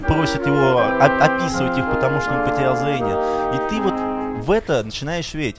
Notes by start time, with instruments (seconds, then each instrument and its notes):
0.00 bassoon C#4, clarinet E4, oboe G4, flute A#4
0.37 clarinet F4, oboe F4
0.75 bassoon E3, clarinet C4, oboe G4, flute C5
1.48 bassoon F3, oboe F4, flute G#4
1.84 bassoon D#3
2.22 bassoon D3, clarinet A#3
2.97 bassoon D#3, oboe D#4, flute G4
3.70 bassoon G#2, clarinet C4, flute G#4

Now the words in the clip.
просит его описывать их, потому что он потерял зрение. И ты вот в это начинаешь верить.